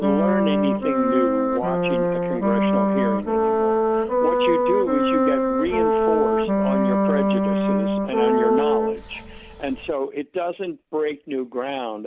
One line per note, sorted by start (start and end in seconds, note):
0.00 0.80 G3
0.80 1.61 C4
1.61 2.40 F3
2.40 3.21 G3
3.25 4.06 A3
4.08 4.85 B3
4.85 5.66 C4
5.71 6.46 A3
6.46 8.08 G3
8.11 8.92 A3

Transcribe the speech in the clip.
learn anything new watching a congressional hearing anymore. What you do is you get reinforced on your prejudices and on your knowledge. And so it doesn't break new ground.